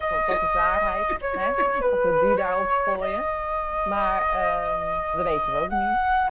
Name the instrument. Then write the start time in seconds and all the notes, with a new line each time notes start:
flute
0.00 D#5
1.21 C#5
1.81 B4
2.36 C#5
3.00 D#5
5.69 F#5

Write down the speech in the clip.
want dat is waarheid, hè? Als we die daarop gooien. Maar um, dat weten we ook niet.